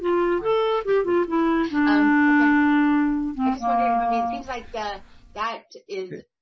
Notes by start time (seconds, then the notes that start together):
0.00 F4
0.41 A4
0.84 G4
1.04 F4
1.27 E4
1.69 D4
3.34 C4
3.59 A#3